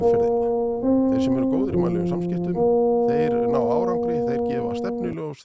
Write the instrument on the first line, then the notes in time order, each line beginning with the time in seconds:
tuba
0.00 A#3
0.82 C4
1.72 F3
2.54 A#3